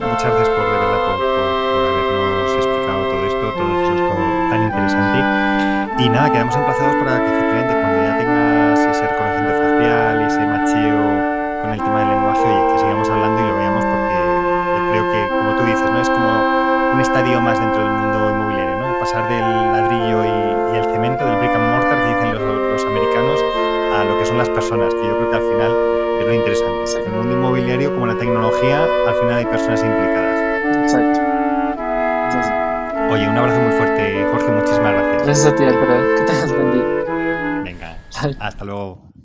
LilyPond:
<<
  \new Staff \with { instrumentName = "flute" } { \time 4/4 \tempo 4 = 51 f''4 e''2 a''4 | g''4 a''4 e''4 fis''4~ | fis''2 g''4 a''4~ | a''4 g''2. |
a''8 g''8 f''2 dis''4~ | dis''4 d''2 cis''4 | d''4 e''4 fis''4 e''4~ | e''4 d''4 c''4 b'4 | }
  \new Staff \with { instrumentName = "oboe" } { \time 4/4 c''1 | b'4 a'2.~ | a'2 c''2~ | c''1~ |
c''2 d''4 c''4~ | c''4 ais'2. | b'4 a'2 gis'4 | a'4. gis'8 a'4. gis'8 | }
  \new Staff \with { instrumentName = "clarinet" } { \time 4/4 a'4 g'2 f'8 e'8 | d'4 c'8 b16 d'16 e'8 cis'8 d'4~ | d'2 e'2 | f'4 e'2. |
f'2 d'4 g'4 | f'2. fis'4~ | fis'4 e'4 d'8 cis'8 b4 | cis'4 d'4 e'4 f'8 e'16 d'16 | }
  \new Staff \with { instrumentName = "bassoon" } { \time 4/4 a8 b8 c'4 c4 f4 | g4 a8 b8 cis'8 a8 d'4 | d4 d'4 c'8 ais8 a8 g8 | f4 c'2. |
f'4 a4 b4 c'8 ais8 | a4 ais2 fis4 | b4 cis'4 d'4 e'4 | a4 b4 a4 d8 e8 | }
>>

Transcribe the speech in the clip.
muchas gracias por de verdad por, por, por habernos explicado todo esto, todo esto tan interesante. Y nada, quedamos emplazados para que efectivamente cuando ya tengas ese reconocimiento facial y ese macheo con el tema del lenguaje, oye, que sigamos hablando y lo veamos porque yo creo que, como tú dices, ¿no? Es como un estadio más dentro del mundo inmobiliario, ¿no? Pasar del ladrillo y, el cemento, del brick and mortar que dicen los, americanos, a lo que son las personas, que yo creo que al final es lo interesante. El mundo inmobiliario, como la tecnología, al final hay personas implicadas. Exacto. Es así. Oye, un abrazo muy fuerte, Jorge, muchísimas gracias. Gracias a ti, Alfredo. Que tengas buen día. Venga, hasta luego.